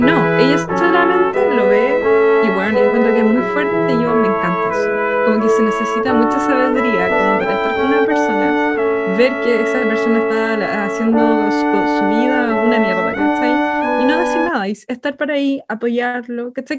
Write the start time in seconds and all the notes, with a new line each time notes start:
0.00 E3 E4 G#4 B4
0.68 F#3 C#4 F#4 A4
1.33 G#3 B3 B4 E5
2.02 A3 C#4 A4
2.71 G#3 B3 B4
3.02 A4
3.34 F#3 E4 G#4
3.71 E3
4.05 A3 A4 C#5
4.70 G#3 B4
5.38 A3 A4 C#5
6.04 D4 F#4 A4
6.72 C#4 E4 E5
7.09 B3 D4
7.40 C#4 E4 G5
7.75 A3 C#4
8.07 D4 F#5
8.75 A3 C#4 E5
11.12 D4 F#5
12.47 A3 C#4 E5
13.14 D4 F#5
13.81 B3 B4 G#5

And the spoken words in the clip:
No, ella solamente lo ve y bueno, encuentro que es muy fuerte y yo me encanta eso. Como que se necesita mucha sabiduría como para estar con una persona, ver que esa persona está haciendo su vida una mierda, ¿cachai? Y no decir nada, y estar para ahí, apoyarlo, ¿cachai?